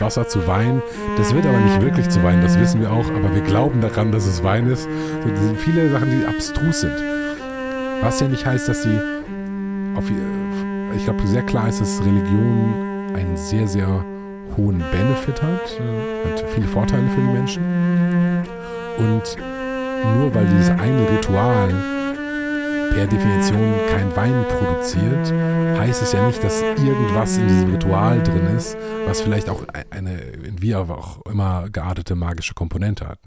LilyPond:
\new Staff \with { instrumentName = "cello" } { \time 4/4 \tempo 4 = 65 ais4 gis8 g8 f4 dis4 | ais,4 dis4 dis'4 d'4 | c'4 d'4 g2~ | g1 |
c'8 ais8 a4 g4 f4 | ais4 c'4 f8 a8 b8 cis'8 | d'4 g8 a8 b4 e4 | b8 a8 gis8 fis8 e4 a4 | }